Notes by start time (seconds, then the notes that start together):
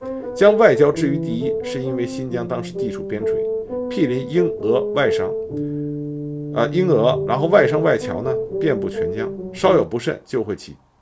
0.01 C4
0.22 B3
0.44 A3
0.93 E3
1.39 A3
1.61 B3
1.84 C4
2.28 F3
2.74 G3
3.20 A3
3.69 B3
4.34 A3
4.59 G#3
5.03 A3
5.50 D3
7.11 G3
7.56 A3
8.00 B3
8.23 A3
8.50 G3
8.93 A3
9.15 G3
9.37 F#3
9.64 E3